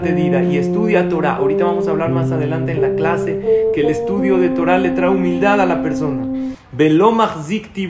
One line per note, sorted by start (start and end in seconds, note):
0.00 1.35 F3
1.35 2.04 G3
2.05 2.74 C3
2.75 3.43 G3
3.43 3.77 A3
3.82 4.15 A#3
4.15 6.55 C4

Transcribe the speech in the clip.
te dirá y estudia Torah. Ahorita vamos a hablar más adelante en la clase que el estudio de Torah le trae humildad a la persona